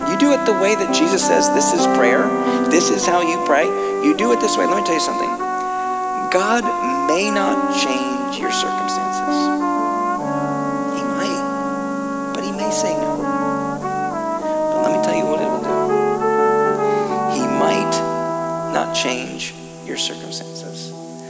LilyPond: \new Staff \with { instrumentName = "trombone" } { \time 4/4 \tempo 4 = 100 e'2 d'4 g'4~ | g'4 f'4 g'4 f'4~ | f'4 fis'2 f'4 | cis'2 fis'2 |
f'4 cis'2.~ | cis'4 dis'4 cis'4 fis'8 e'8 | dis'2 e'8 gis'8 a'4 | gis'8 fis'8 e'2. | }